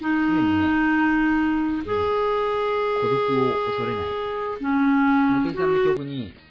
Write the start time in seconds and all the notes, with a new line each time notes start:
0.00 D#4
1.85 G#4
4.60 C#4
5.53 F#4